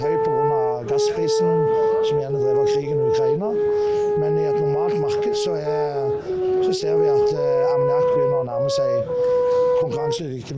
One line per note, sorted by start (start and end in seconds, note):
0.00 0.82 A4
0.86 1.14 G#4
1.14 2.26 A4
2.26 2.83 G#4
2.83 3.40 A4
3.40 5.63 G#4
5.63 5.92 A4
5.92 6.20 G#4
6.24 6.79 F#4
6.79 7.34 G#4
7.34 8.48 B4
8.48 9.05 C#5
9.06 9.90 B4
9.90 10.18 A#4